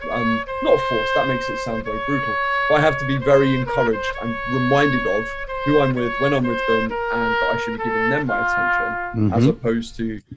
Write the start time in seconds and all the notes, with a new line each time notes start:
0.00 C#5
0.47 C5
1.84 C#5
3.20 C5
3.66 A#4
3.92 C5
4.13 C#5
5.47 C5
5.95 C#5
6.43 C5
6.89 A#4
7.78 A4
8.27 F4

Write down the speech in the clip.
Um, not forced. That makes it sound very brutal but I have to be very encouraged and reminded of who I'm with, when I'm with them, and that I should be giving them my attention, mm-hmm. as opposed to